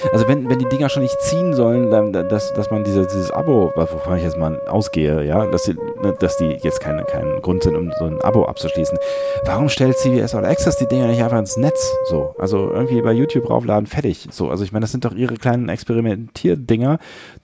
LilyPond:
\new Staff \with { instrumentName = "horn" } { \time 4/4 \tempo 4 = 141 c''4 ais'8 c''8 cis''2 | c''4 cis''2.~ | cis''1~ | cis''8 c''4 ais'8 c''8 cis''4 c''8 |
dis''8 cis''8 c''8 ais'4 dis''8 c''4 | cis''2. c''4 | cis''2. c''4~ | c''4 ais'2. | }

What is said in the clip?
Also wenn, wenn die Dinger schon nicht ziehen sollen, dann, dass, dass man diese, dieses Abo, wovon ich jetzt mal ausgehe, ja, dass die, ne, dass die jetzt keinen keinen Grund sind, um so ein Abo abzuschließen. Warum stellt CBS All Access die Dinger nicht einfach ins Netz? So, also irgendwie bei YouTube raufladen, fertig. So, also ich meine, das sind doch ihre kleinen Experimentierdinger,